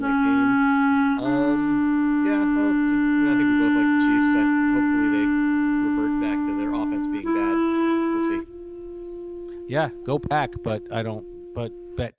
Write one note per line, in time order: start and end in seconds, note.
0.00 1.20 C#4
1.21 7.21 D4
7.23 8.42 E4
8.42 12.01 F4